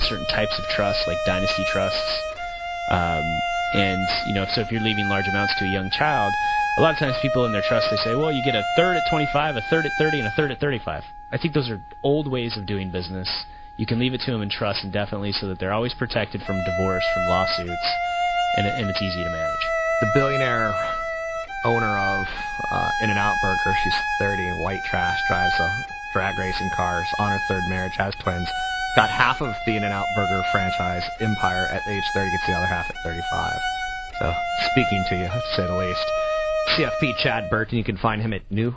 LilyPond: \new Staff \with { instrumentName = "violin" } { \time 4/4 \tempo 4 = 51 dis''2 f''2 | g''4 gis''4 dis''4 f''4 | g''4 gis''2.~ | gis''2 e''4 f''4 |
e''2~ e''16 g''8. gis''4~ | gis''4 g''4 gis''2 | fis''4 f''4. fis''8 gis''4 | fis''4 f''4 dis''2 | }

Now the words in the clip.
certain types of trusts, like dynasty trusts. Um, and you know, so if you're leaving large amounts to a young child, a lot of times people in their trust they say, well, you get a third at 25, a third at 30, and a third at 35. I think those are old ways of doing business. You can leave it to them in trust indefinitely, so that they're always protected from divorce, from lawsuits, and, and it's easy to manage. the billionaire owner of uh, In-N-Out Burger, she's 30, white trash, drives a drag racing cars, on her third marriage, has twins, got half of the In-N-Out Burger franchise empire at age 30, gets the other half at 35. So, speaking to you, to say the least. CFP Chad Burton, you can find him at